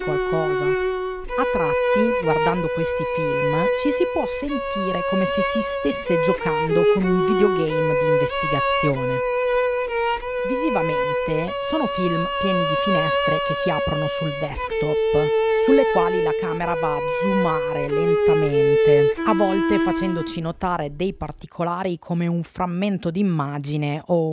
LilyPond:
\new Staff \with { instrumentName = "violin" } { \time 4/4 \tempo 4 = 94 fis'2 b'4. ais'8 | b'2. cis''4~ | cis''4. b'8 ais'8 gis'8 fis'4 | b'4 cis''4 b'4. ais'8 |
b'2 cis''2~ | cis''2~ cis''8. b'16 a'4~ | a'2 b'2 | gis'4 a'4 e'2 | }